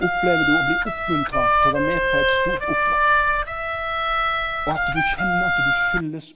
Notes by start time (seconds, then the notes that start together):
0.00 F5
0.85 E5
1.32 D5
1.74 C5
2.59 D5
3.46 E5
4.75 F5
4.94 G5
5.17 F5